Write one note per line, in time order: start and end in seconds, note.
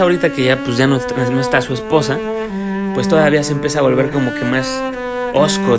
0.00 0.82 C#4
0.83 1.66 B3
1.67 2.48 A3
2.48 3.30 G3
3.30 4.12 D3
4.15 4.54 D4
4.54 4.93 C4
4.93 5.34 B3
5.36 5.77 G3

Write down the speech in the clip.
ahorita que ya pues ya no, no está su esposa, pues todavía se empieza a volver como que más osco,